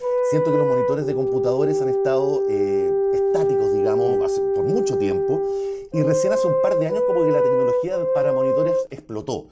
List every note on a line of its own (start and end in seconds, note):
0.00 0.98 B4
1.00 5.92 G4
5.92 6.88 C5
6.88 7.86 B4
7.90 8.87 C5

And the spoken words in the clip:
Siento que los monitores de computadores han estado eh, estáticos, digamos, Mm. hace- por mucho tiempo. Y recién hace un par de años como que la tecnología para monitores explotó.